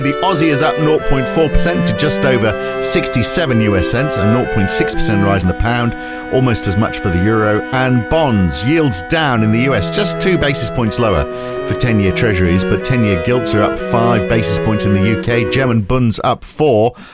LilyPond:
<<
  \new Staff \with { instrumentName = "clarinet" } { \time 4/4 \tempo 4 = 122 d''2 e''4 d''4~ | d''4 e''2 c''4 | e''4 fis''4 g''4 fis''4~ | fis''1~ |
fis''2. e''4~ | e''2 dis''2~ | dis''4 cis''4 dis''4 e''4 | dis''4 cis''2 b'4 | }
  \new Staff \with { instrumentName = "clarinet" } { \time 4/4 a'4 b'4 c''2 | b'4 c''2 g'4 | c''2 b'2~ | b'1~ |
b'1~ | b'1~ | b'4. ais'8 b'4. ais'8 | b'2~ b'8 ais'8 fis'4 | }
  \new Staff \with { instrumentName = "viola" } { \time 4/4 fis'4. g'8 a'2 | g'2. e'4 | g'4 a'4 e'4 dis'4~ | dis'1~ |
dis'2. gis'4~ | gis'2 fis'2~ | fis'2. e'4 | fis'4 gis'4 fis'8. e'16 dis'4 | }
  \new Staff \with { instrumentName = "cello" } { \time 4/4 d'8 cis'8 b4 a8 g8 f4 | g4 c2. | c'8 b8 a4 e4 b4~ | b1~ |
b2. e4~ | e2 b4 b,8 cis8 | dis8 e8 fis4 b8 ais8 gis4 | fis4 e4 fis4 b,4 | }
>>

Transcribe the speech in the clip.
The Aussie is up 0.4% to just over 67 US cents. A 0.6% rise in the pound pound, almost as much for the euro, and bonds yields down in the US just two basis points lower for 10 year treasuries, but 10 year gilts are up five basis points in the UK, German bunds up four,